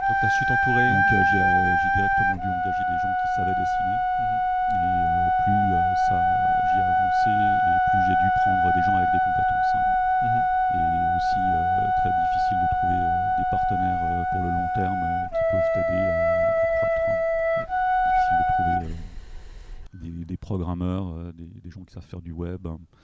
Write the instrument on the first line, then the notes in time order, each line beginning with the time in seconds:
flute
0.00 G5
2.36 F#5
15.31 E5
17.65 F#5